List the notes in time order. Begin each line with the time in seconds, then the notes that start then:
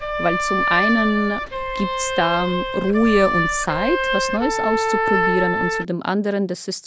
0.00 D5
1.51 C5
2.93 D5
3.68 C5
4.39 A4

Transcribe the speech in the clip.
weil zum einen gibt es da Ruhe und Zeit, was Neues auszuprobieren und zu dem anderen, das ist